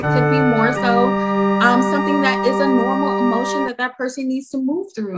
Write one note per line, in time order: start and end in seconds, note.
0.00 0.74 D3
0.00 0.73 A4
0.00 3.69 D5
0.00 0.75 F#5
0.73 3.69 G3
0.73 3.69 G4
0.73 3.69 A#5